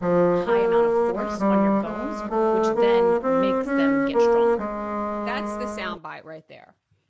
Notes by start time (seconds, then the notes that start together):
0.01 F3
0.45 A#3
1.15 G#3
1.39 G3
1.84 G#3
2.29 A3
2.75 A#3
3.21 C4
3.65 C#4
4.13 A#3
4.57 G#3